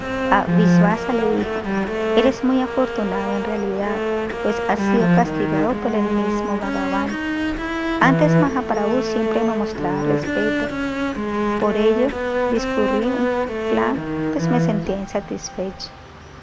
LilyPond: \new Staff \with { instrumentName = "cello" } { \time 4/4 \tempo 4 = 129 c'4 f4 ais4 a8 g8 | a4 ais2.~ | ais16 a4 ais4 g8 f8 dis8.~ | dis16 gis2 cis'4 dis'8.~ |
dis'16 e'4 e4 a4.~ a16~ | a4 d4 d'4 cis'4 | gis4 a4 b4 c'4 | b4 a4 dis4 e4 | }